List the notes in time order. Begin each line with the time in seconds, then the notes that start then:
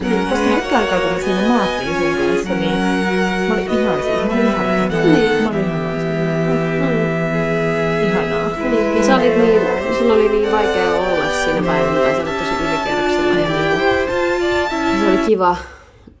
0.00 F#3 C#4 A#4 F#5
0.28 G#3 B4
0.58 A#3 F#4 C#5
1.20 B3 D#5 G#5
1.83 C#4 F4 C#5
2.16 G#4
2.43 F#3 C#4 A#4 F#5
3.05 F#4
3.67 B3 B4 D#5
4.00 A3
4.28 G3 B3 E5
4.59 F#3
4.89 E3 A4 F#5
5.22 D#3
5.50 E3 G4 E5
7.32 G#4
8.56 G#3 E4 B4
9.17 A3 A4 C5
9.46 B3
9.79 C4 G4
10.42 A4 D5 F#5
11.00 B3 G4 G5
11.61 C4 C5 E5
12.24 C#4 E5 A5
12.85 D4 F4 D5
13.46 E4 G4 G5
13.78 C5
14.07 F4 A5
14.40 D5
14.69 C#4 E4 E5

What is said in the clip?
Niin. Koska hetken aikaa, kun me siinä maattiin sun kanssa, niin mä olin ihan siis, mä olin ihan rentona. Niin. Mä olin ihan vaan silleen, oh, Mm. ihanaa. Niin, ja sä olit niin, sulla oli niin vaikea olla siinä mm. päivänä, tai sä olit tosi ylikierroksilla, mm. ja niin, kuin, niin se oli kiva,